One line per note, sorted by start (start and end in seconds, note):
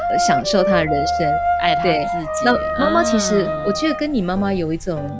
0.00 0.41 F5
0.43 0.83 D5
0.85 2.22 F5
2.22 4.05 D#5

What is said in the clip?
享受她的人生，爱她自己。那妈妈其实我觉得跟你妈妈有一种